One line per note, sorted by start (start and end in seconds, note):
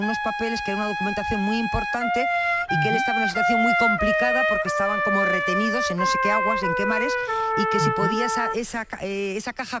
0.00 1.98 G#5
2.00 2.66 F5
2.68 3.34 G5
3.34 3.98 F5
3.98 4.64 D#5
4.65 5.97 D5
5.98 6.61 C5
6.61 7.27 B4
7.27 8.59 A4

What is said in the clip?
unos papeles, que era una documentación muy importante y que él estaba en una situación muy complicada porque estaban como retenidos en no sé qué aguas, en qué mares, y que si podía esa, esa, eh, esa caja